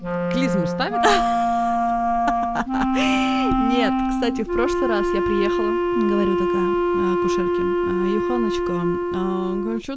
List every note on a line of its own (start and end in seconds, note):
0.00 0.89 F3
0.89 2.65 A#3
2.65 4.45 C4
4.45 9.82 F4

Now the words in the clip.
Клизму ставят? Нет, кстати, в прошлый раз я приехала, говорю такая э, акушерке, «Э, Юханочка, а, что